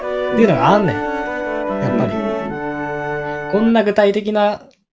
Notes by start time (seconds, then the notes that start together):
0.00 B3 F#4 B4 D5
0.41 C#4 E4 E5
0.64 A4
0.83 D4 F#5
1.05 C#4
1.25 B3 B4
1.44 A3
1.68 G3 E5
2.09 A3 C#4 A4
2.49 D3 D4 F#5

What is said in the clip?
っていうのがあんねん。やっぱり。うんうんこんな具体的な